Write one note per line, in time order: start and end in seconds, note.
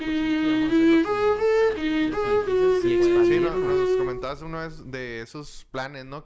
0.00 0.70 D#4
0.70 1.04 E4
1.04 1.38 G#4
1.38 1.74 A4
1.76 2.12 D#4
2.12 2.46 G#4
2.46 2.81 F#4
2.81 3.51 F4
3.51 4.22 F#4